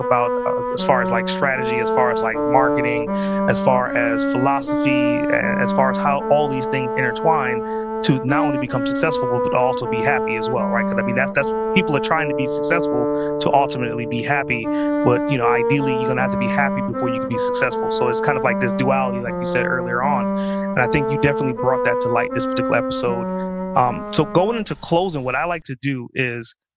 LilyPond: \new Staff \with { instrumentName = "bassoon" } { \time 4/4 \tempo 4 = 78 b4 fis4 a4 d4 | g4 cis'4 d'4 g4 | a2~ a8. d'8 cis'8 b16~ | b8. a4 g4 a4 d16~ |
d2. d'4 | ais8 a8 g4 c'8 b8 a4 | g4 f4 g4 a4 | b4 c'4 fis4 gis4 | }